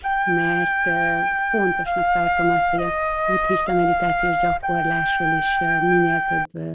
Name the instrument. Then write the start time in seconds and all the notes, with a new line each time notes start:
flute
0.03 G5
1.85 F5
2.78 D#5
3.66 F5
4.62 G5